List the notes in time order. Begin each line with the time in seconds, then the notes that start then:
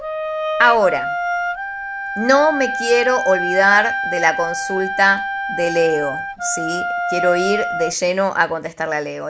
0.00 D#5
0.79 F5
1.55 G5
6.38 F5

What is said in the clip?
Ahora, no me quiero olvidar de la consulta de Leo, ¿sí? Quiero ir de lleno a contestarle a Leo.